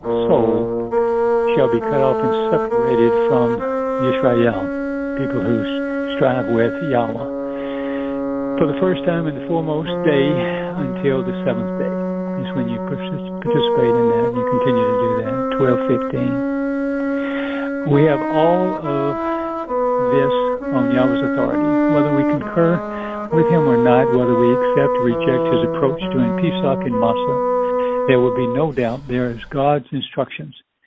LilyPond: \new Staff \with { instrumentName = "bassoon" } { \time 4/4 \tempo 4 = 67 ais,4 ais4 a4 ais4 | c'4 cis'2. | cis2. f4 | fis2. ais4 |
b4 c'4 cis'2 | dis'4 e'4 b4 cis'4 | d'4 gis4 ais4 b4 | e4 fis4 b2 | }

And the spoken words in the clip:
soul shall be cut off and separated from Yisrael, people who strive with Yahweh, for the first time in the foremost day until the seventh day. Is when you participate in that, and you continue to do that. Twelve fifteen. We have all of this on Yahweh's authority, whether we concur with him or not, whether we accept or reject his approach to Pesach and Matzah, there will be no doubt there is God's instructions.